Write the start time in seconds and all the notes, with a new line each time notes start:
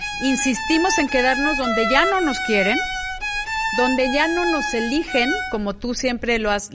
0.00 G#5
0.54 A5
1.08 G#5
1.63 E5
2.14 F#5
3.20 G#5
3.46 A5
3.99 G#5
5.06 F#5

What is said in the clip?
insistimos en quedarnos donde ya no nos quieren donde ya no nos eligen, como tú siempre lo has,